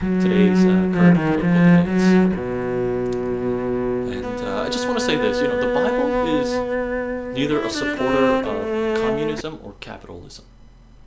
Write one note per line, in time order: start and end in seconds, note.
0.01 0.94 F#3
0.94 1.15 F3
1.15 1.38 D#3
1.41 1.85 F3
1.85 2.32 F#3
2.36 4.23 B2
4.23 7.51 B3
7.51 7.73 E4
7.73 7.97 D4
7.97 8.44 C4
8.44 9.37 A3